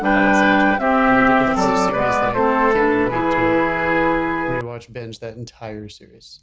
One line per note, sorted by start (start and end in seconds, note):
0.00 0.78 G3
0.00 0.77 D4
0.00 0.80 B4
0.00 0.79 G5
0.78 1.93 C4
0.78 1.55 C4
0.78 1.55 G4
0.78 1.56 E5
1.55 1.94 F#3
1.55 1.92 A4
1.55 2.34 D5
1.92 2.32 G#3
1.92 2.33 B3
1.92 2.30 B4
2.32 3.09 A3
2.32 2.74 C4
2.32 3.10 A4
2.32 2.72 C5
2.73 3.10 D4
2.73 4.61 B4
3.10 4.61 E3
3.10 4.61 E4
3.10 4.61 G#4